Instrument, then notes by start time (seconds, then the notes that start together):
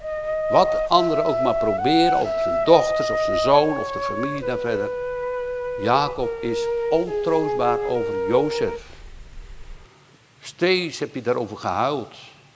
flute
0.00 D#5
0.89 E5
1.78 F#5
2.23 E5
2.65 D#5
3.52 C#5
4.40 B4
6.21 A#4
7.06 G#4
7.93 A#4